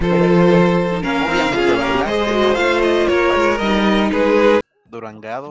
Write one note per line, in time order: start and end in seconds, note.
0.00 1.02 F3
0.00 0.90 F4
0.00 1.02 A4
0.00 1.03 C5
0.91 1.02 D#4
1.02 1.27 A#3
1.02 1.28 C#4
1.02 1.54 A#4
1.02 2.05 F5
1.27 1.53 C4
1.27 1.52 D#4
1.52 2.05 C#4
1.52 1.78 F4
1.52 1.79 G#4
1.79 2.07 G4
1.79 2.05 A#4
2.05 2.56 G#3
2.05 2.30 G#4
2.05 3.08 C5
2.05 2.55 D#5
2.30 2.55 F#4
2.55 3.07 A3
2.55 3.58 F4
2.55 2.81 F5
2.82 3.07 D#5
3.07 3.34 A#3
3.07 4.11 A#4
3.07 3.58 C#5
3.34 3.59 G#3
3.58 4.10 G3
3.58 4.61 D#4
3.58 4.09 D#5
4.11 4.61 G#3
4.11 4.61 G#4
4.11 4.61 B4